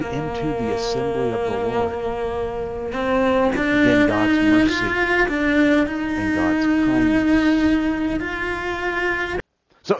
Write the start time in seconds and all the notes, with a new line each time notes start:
0.00 A#3
2.93 C4
3.56 D4
4.09 D#4
4.68 F4
5.28 D4
5.87 D#4
8.20 F4